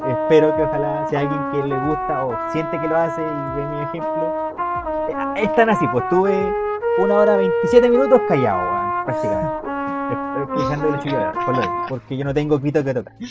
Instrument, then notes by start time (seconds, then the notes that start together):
trombone
0.00 D#4
1.18 C#4
1.70 F#4
2.30 E4
3.97 D#4
4.57 F4
4.84 D#4
5.11 C#4
5.39 D#4
5.68 F4
5.97 F#4
6.24 G#4
6.81 A#4
7.93 G#4
8.51 F4
9.06 D#4
9.65 C#4
10.47 C4
10.78 C#4
11.07 D#4
11.34 F4